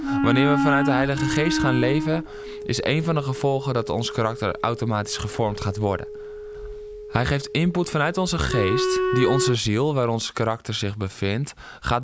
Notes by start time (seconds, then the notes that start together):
0.00 C#4
1.13 D#4
2.22 G#4
8.48 F#4